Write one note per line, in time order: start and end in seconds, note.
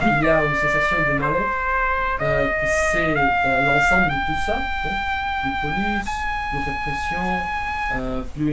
0.00 0.22 F5
0.22 1.19 D5
1.21 2.18 C5
2.18 3.15 D#5
3.15 4.09 F5
4.09 6.02 G5
6.05 7.99 G#5